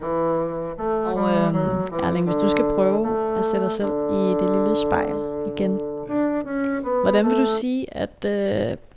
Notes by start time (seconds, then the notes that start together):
0.00 E3
0.77 A3
1.14 G3
1.52 F#3
1.90 E3
2.24 D3
3.02 A3
3.79 D3
6.07 D4
6.44 C#4
6.82 B3
7.22 A3